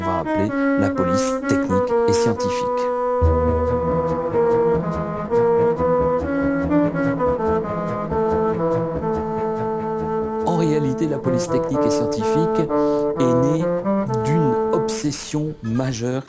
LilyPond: \new Staff \with { instrumentName = "bassoon" } { \time 4/4 \tempo 4 = 128 e'8 dis'8 cis'4 c'4 cis'8 b8 | ais4 b2.~ | b4~ b16 ais4 gis4 ais8.~ | ais16 b4 cis'4 d'8 cis'8 b8 a16~ |
a16 gis4 a4 e4 a8.~ | a1 | f8 e8 d4 a4 d4 | e4 f8 g8 a2 | }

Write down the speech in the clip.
va appeler la police technique et scientifique. Réalité, la police technique et scientifique est née d'une obsession majeure